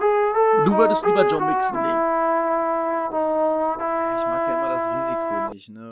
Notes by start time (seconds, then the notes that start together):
0.00 G#4
0.34 A4
0.70 D#4
1.03 G#4
1.39 F#4
1.73 E4
3.11 D#4
3.79 E4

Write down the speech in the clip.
Du würdest lieber Joe Mixon nehmen. Ja, ich mag ja immer das Risiko nicht, ne?